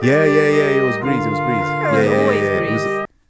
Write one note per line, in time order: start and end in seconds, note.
0.00 1.02 G3
0.00 1.01 G4
0.00 3.05 A#4
0.00 0.51 D5
0.51 1.02 D#5
1.01 2.03 D3
1.01 2.02 F4
1.01 2.06 F5
2.03 3.05 G3
2.03 3.05 G4
2.03 3.05 D#5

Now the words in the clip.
Yeah, yeah, yeah. It was Breeze. It was Breeze. Oh. yeah, yeah, yeah. breeze. It was.